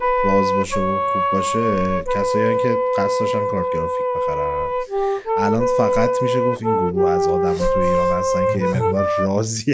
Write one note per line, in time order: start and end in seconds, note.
0.00 0.66 B4
0.69 2.04 C#5
2.05 4.86 B4
4.86 5.20 G4
5.24 5.56 A4
5.56 6.57 B4
6.61 6.91 A4
6.91 7.58 G4
7.58 8.57 C5
8.57 8.74 B4
8.77 8.93 A4
8.93 9.27 D5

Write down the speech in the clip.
باز باشه و خوب باشه کسایی که قصد داشتن کارت گرافیک بخرن. الان فقط میشه گفت این گروه از آدم تو ایران هستن که یه مقدار راضی